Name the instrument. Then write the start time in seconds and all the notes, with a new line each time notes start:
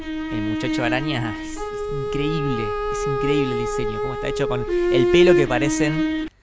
viola
0.00 D#4
1.56 G#4
4.68 F4
5.47 D#4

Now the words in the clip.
el muchacho araña es, increíble, es increíble el diseño, cómo está hecho con el pelo que parecen